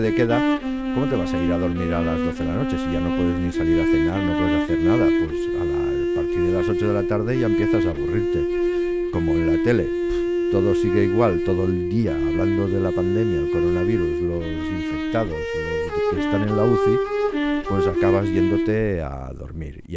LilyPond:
\new Staff \with { instrumentName = "viola" } { \time 4/4 \tempo 4 = 102 e'8 d'8 c'2 b4 | c'2 e'4 d'4 | e'4 f'2.~ | f'8 e'4 f'2 e'8~ |
e'8 f'2.~ f'8~ | f'8 e'4 f'2~ f'8~ | f'8 dis'4. ais'4 gis'8 d'8 | g'4 gis'8 d'8 g'8 f'8 e'4 | }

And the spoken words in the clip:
de queda, ¿cómo te vas a ir a dormir a las 12 de la noche si ya no puedes ni salir a cenar, no puedes hacer nada? Pues a, la, partir de las 8 de la tarde ya empiezas a aburrirte. Como en la tele, todo sigue igual, todo el día hablando de la pandemia, el coronavirus, los infectados, los que están en la UCI, pues acabas yéndote a dormir y